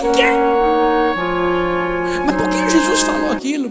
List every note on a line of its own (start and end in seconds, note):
0.00 1.14 A#3
0.00 0.58 C#4
0.00 2.29 C#5
0.00 1.13 F#5
0.58 1.15 D#4
1.14 2.27 F3
1.14 2.27 F4
1.14 3.39 G#5
2.27 2.81 F#3
2.27 3.39 D#4
2.27 3.39 C5
2.81 3.38 G#3